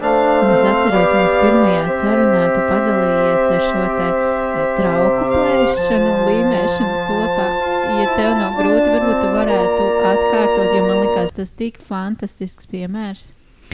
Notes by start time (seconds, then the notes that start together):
0.00 A3 D4 C5 F5
0.45 C4
0.90 B3 G4 D5
1.84 C4 C5 E5
4.83 C3
5.30 F5
5.76 F3 F4 A5
7.59 F4
8.04 E4
8.53 D4 D5
8.99 C4
9.47 A#3 A#5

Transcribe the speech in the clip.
Un es atceros, mūsu pirmajā sarunā tu padalījies ar šo te, e, trauku plēšanu līmēšanu kopā ja tev nav grūti, varbūt tu varētu atkārtot, jo man likās tas tik fantastisks piemērs.